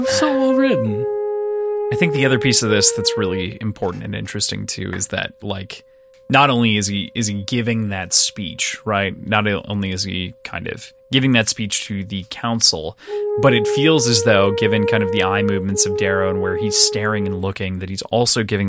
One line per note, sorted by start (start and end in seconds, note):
0.00 0.86 C5
0.86 2.60 G#4
2.65 3.48 A#4
3.48 13.05 C5
13.07 13.93 G#4
13.93 15.67 A#4
15.70 17.43 G#4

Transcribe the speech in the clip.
was so well written I think the other piece of this that's really important and interesting too is that like not only is he is he giving that speech, right? Not only is he kind of giving that speech to the council, but it feels as though, given kind of the eye movements of Darrow and where he's staring and looking, that he's also giving